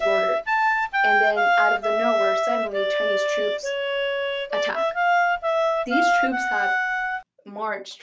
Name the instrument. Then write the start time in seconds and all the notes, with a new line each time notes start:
clarinet
0.00 E5
0.45 A5
0.92 G5
1.35 F5
1.81 E5
2.71 D5
3.62 C#5
4.50 D5
4.73 E5
4.94 F5
5.41 E5
5.89 F5
6.31 F#5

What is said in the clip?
border. And then out of the nowhere, suddenly Chinese troops attack. These troops have marched